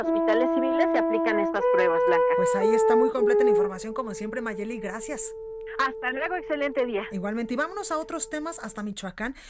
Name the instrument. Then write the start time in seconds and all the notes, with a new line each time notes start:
horn
0.02 E4
1.58 B4
2.60 A4
3.17 G#4
3.70 A4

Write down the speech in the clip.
hospitales civiles, se aplican estas pruebas, Blanca. Pues ahí está muy completa la información, como siempre, Mayeli, gracias. Hasta luego, excelente día. Igualmente, y vámonos a otros temas hasta Michoacán,